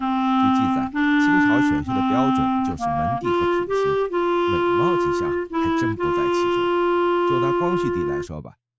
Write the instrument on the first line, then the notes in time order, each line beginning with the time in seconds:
clarinet
0.00 C4
0.92 D4
1.84 C4
2.77 A#3
3.21 F4
3.66 G4
4.09 F4
5.49 E4
5.96 F4